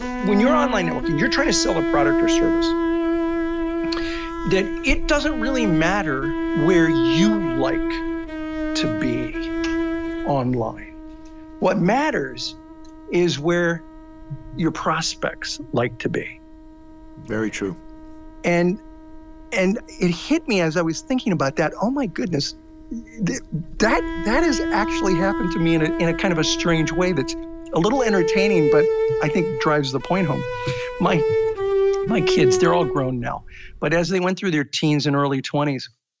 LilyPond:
\new Staff \with { instrumentName = "viola" } { \time 4/4 \tempo 4 = 58 b4 e'2.~ | e'4 dis'4 e'2 | dis'4 e'4 dis'2~ | dis'1~ |
dis'1~ | dis'2. e'4~ | e'2. a'4~ | a'4 b'4 a'8 g'8 fis'4 | }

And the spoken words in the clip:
when you're online networking, you're trying to sell a product or service. That it doesn't really matter where you like to be online. What matters is where your prospects like to be. Very true. And and it hit me as I was thinking about that. Oh my goodness, that that has actually happened to me in a in a kind of a strange way that's a little entertaining, but I think drives the point home. My my kids, they're all grown now, but as they went through their teens and early 20s,